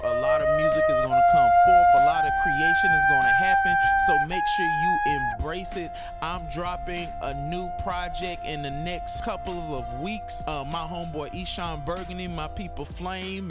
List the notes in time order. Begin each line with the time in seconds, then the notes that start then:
0.00 D#5
1.08 F5
2.12 G5
4.31 G#5
5.32 F5